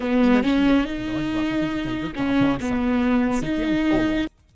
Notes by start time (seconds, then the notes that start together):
0.00 B3
0.43 C#4
0.84 D#4
2.15 C#4
2.60 B3
3.42 D#4